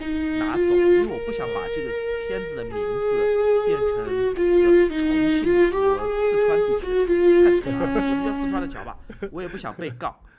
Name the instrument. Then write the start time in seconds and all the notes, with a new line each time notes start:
viola
0.00 D#4
0.53 F4
1.08 A#4
2.70 G#4
4.06 F#4
4.36 F4
4.89 D#4
5.44 F4
5.71 G4
5.98 G#4
6.82 F#4
7.06 F4
7.63 C#4